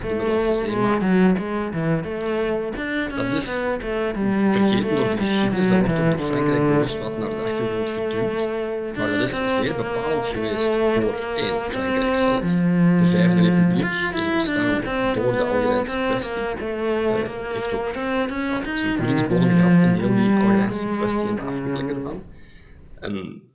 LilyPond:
\new Staff \with { instrumentName = "cello" } { \time 4/4 \tempo 4 = 87 a4 gis8 fis8 gis8 e8 a4 | d'8 cis'8 b8 a8 g4 a8 g8 | fis8 e8 d4 a2~ | a4 d'8 c'8 ais4 a4 |
ais4 c'4 f2 | f'8 e'8 d'8 c'8 b4 c'8 ais8 | a4 ais4 c'8 cis'8 dis'8 dis8 | f4 g4 gis4 cis4 | }